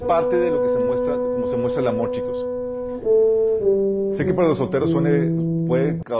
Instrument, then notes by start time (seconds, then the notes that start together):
tuba
0.00 B3
3.03 A3
3.60 G3
4.20 F#3
4.79 E3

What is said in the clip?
parte de lo que se muestra, como se muestra el amor, chicos. Sé que para los solteros suene, puede